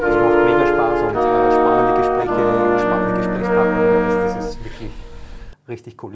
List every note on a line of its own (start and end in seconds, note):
0.00 1.12 D3
0.00 1.13 F4
0.00 1.11 F4
0.00 0.57 A#4
0.59 1.13 G#4
1.11 2.25 D#3
1.11 2.25 A#3
1.11 2.25 D#4
1.11 2.25 F#4
2.25 3.39 A#2
2.25 2.81 G#3
2.25 3.38 D4
2.25 2.82 F4
2.81 4.51 F#3
2.81 4.52 D#4
3.39 4.52 D#3
3.39 4.53 A#3